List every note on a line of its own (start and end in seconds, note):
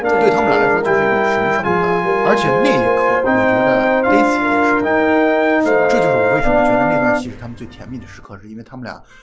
0.00 0.40 A#3
0.00 0.81 D4
0.00 1.63 A#4
0.00 0.84 F5
0.45 0.85 G#3
0.84 1.64 G3
0.84 1.63 E4
0.84 1.63 G5
1.63 2.03 F3
1.63 3.23 F4
1.63 2.03 G#4
1.63 3.23 G#5
2.03 2.40 G3
2.03 2.44 A#4
2.40 2.80 G#3
2.40 4.41 C5
2.82 3.22 A#3
3.24 4.05 C4
3.24 4.04 D#4
3.24 4.02 G5
4.02 4.84 D4
4.02 4.82 F4
4.02 4.82 F5
4.41 5.61 A#4
4.82 6.42 D#4
4.82 5.64 D#4
4.82 5.64 G5
5.64 6.44 A3
5.64 6.43 C5
5.64 7.25 F5
6.43 7.24 B3
6.43 7.23 D4
6.43 7.23 D5